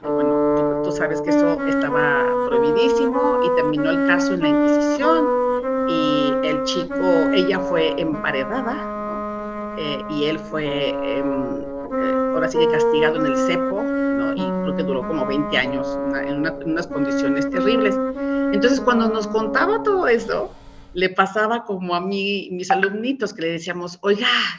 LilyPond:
\new Staff \with { instrumentName = "bassoon" } { \time 4/4 \tempo 4 = 96 d2 d'8 cis'8 b4 | ais4 b4 cis'4 d'4 | b4 c'2 cis'4 | cis4 gis2.~ |
gis4 cis2 c'4 | ais4 c'4 cis'4 fis4 | gis4 cis2 cis'4 | c'4 cis'4 gis4 cis4 | }